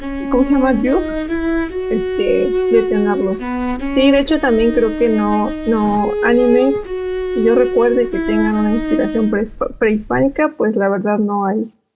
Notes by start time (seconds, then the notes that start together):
0.00 C#4
0.85 D#4
1.28 E4
1.70 F#4
3.39 B3
3.79 C#4
4.27 D#4
5.97 G#4
6.85 F#4
8.12 E4
8.53 D#4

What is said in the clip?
¿Cómo se llama? Drew. Este, detenerlos. Sí, de hecho también creo que no, no animes que yo recuerde que tengan una inspiración prehispánica, pues la verdad no hay.